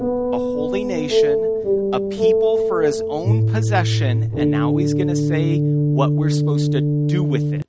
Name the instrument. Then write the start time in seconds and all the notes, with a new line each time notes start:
tuba
0.00 B3
1.09 A3
1.64 G3
2.17 A3
3.24 A2
4.34 D3